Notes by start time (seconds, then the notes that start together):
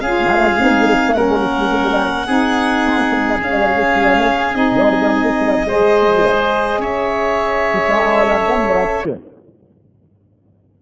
0.00 C#4 F4 G#4 F5
0.58 C4 D#4
1.13 A#3 C#4 A#4 F#5
2.26 C4 D#4 G#4
3.41 C#4 F5
4.53 C4 D#4 D#5
5.67 G#3 G#4 C5
6.78 C#4 C#5 E5
7.91 A4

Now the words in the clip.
maraziga giriftor bo'lishligi bilan har xil narsalarga suyanib yordamni shulardan kutib yuradi shufaolardan murod shu